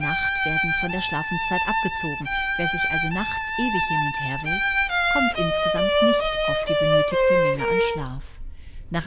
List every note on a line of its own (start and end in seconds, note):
0.00 0.88 G5
0.88 2.22 A5
2.24 3.10 G5
3.10 4.44 A5
4.45 4.89 G5
4.89 5.33 F5
5.35 5.77 D#5
5.77 6.20 D5
6.20 6.65 D#5
6.66 7.11 D5
7.11 7.55 C5
7.58 8.03 A#4